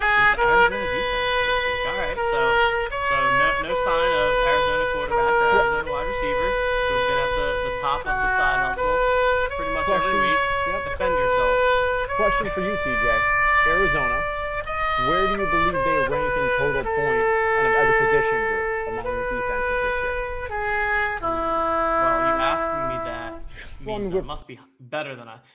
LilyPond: \new Staff \with { instrumentName = "oboe" } { \time 4/4 \tempo 4 = 82 gis'8 ais'8 b'2 ais'4 | cis''4 b'2 ais'4 | b'2. fis'4 | b'4 cis''2 b'4~ |
b'8 cis''8 d''2. | dis''4 d''8 c''8 b'4 a'4~ | a'2 b'2 | gis'4 e'2. | }